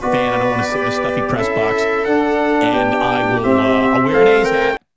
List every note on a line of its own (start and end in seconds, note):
0.00 1.38 B3
0.00 0.69 F#4
0.00 1.35 B4
0.00 1.37 D5
0.71 1.38 G4
1.35 2.06 C#4
1.35 2.07 E4
1.35 2.72 A4
1.35 2.04 E5
2.04 2.72 D4
2.04 3.42 D4
2.04 2.72 F#5
2.72 3.40 B3
2.72 4.08 G4
2.72 3.41 G5
3.42 4.77 C4
3.42 4.12 C4
3.42 4.11 E5
4.08 4.77 A3
4.08 4.42 A4
4.08 4.44 F5
4.42 4.77 A#4
4.42 4.77 G5